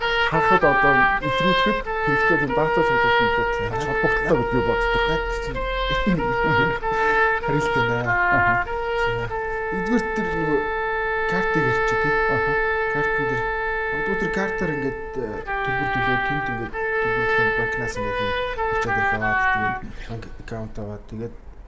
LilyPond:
\new Staff \with { instrumentName = "oboe" } { \time 4/4 \tempo 4 = 97 ais'8 a'8 g'4 c''4 a'4 | ais'2 a'4 ais'4~ | ais'4 c''4 ais'4 a'4 | ais'4 f'4 ais'4 a'4~ |
a'1~ | a'1~ | a'4 g'2 a'4~ | a'4 b'4 a'8 g'8 fis'4 | }